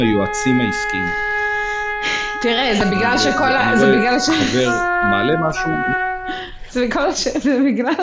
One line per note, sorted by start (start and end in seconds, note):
0.00 2.77 G#4
2.78 4.62 F#4
4.63 5.53 F4
5.53 6.46 F#4